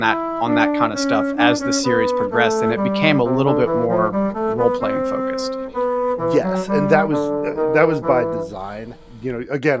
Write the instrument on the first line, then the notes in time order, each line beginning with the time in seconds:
bassoon
0.00 E4
0.45 D4
0.92 C#4
1.36 D4
1.58 C#4
1.83 B3
2.30 A3
2.75 G3
3.23 C3
3.44 D3
3.64 E3
3.87 F3
4.11 G3
4.33 A3
4.57 B3
4.79 C4
5.73 B3
6.17 E3
6.43 F#3
6.67 G3
7.09 D3
7.54 D#3
8.02 E3